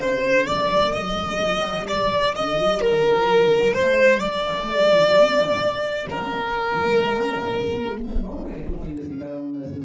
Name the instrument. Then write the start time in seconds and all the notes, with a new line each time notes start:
violin
0.00 C5
0.46 D5
0.92 D#5
1.87 D5
2.35 D#5
2.80 A#4
3.73 C5
4.19 D5
6.09 A#4